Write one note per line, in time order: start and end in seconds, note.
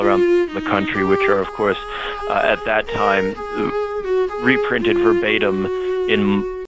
0.01 0.47 F4
0.47 0.93 D#4
0.93 1.41 G4
1.42 2.85 G#4
2.87 3.35 A#4
3.35 4.04 G#4
4.04 4.28 F#4
4.29 4.76 G#4
4.81 5.24 F4
5.24 6.65 F#4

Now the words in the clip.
around the country, which are, of course, uh, at that time reprinted verbatim in